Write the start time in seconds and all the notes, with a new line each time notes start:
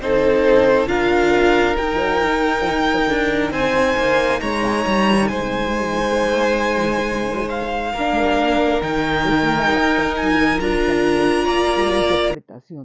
0.00 C4 D#4 A4 C5
0.87 D4 F4 A#4 F5
1.75 D#4 G5
3.09 D4
3.51 C4 C5 G#5
3.96 A#3
4.40 G#3 C#5 A#5
4.86 G3
5.27 G#3 C5 G#5
7.49 F5
7.92 A#3 D4 A#4
8.81 D#3 D#4 G5
9.70 D#4
10.16 G#5
10.59 D4 F4 A#5
11.44 A#3 D5